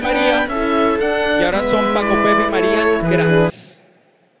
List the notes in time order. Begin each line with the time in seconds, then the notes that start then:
0.00 B3 D4 B4 G5
0.47 C#4 E4 A4 E5
0.99 D4 F#5
1.50 G#3 B3 B4 E5
1.99 E4 D5
2.49 A3 A4 C#5
3.01 E3 G#4 B4
3.28 D4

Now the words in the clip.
María y ahora son Paco, Pepe y María cracks.